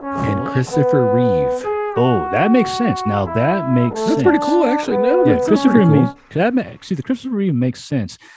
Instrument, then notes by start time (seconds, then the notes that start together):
trombone
0.00 C#4
0.70 B3
1.63 G#4
1.95 F#4
3.26 E4
3.92 A3
4.22 D4
4.89 B3
5.50 C#4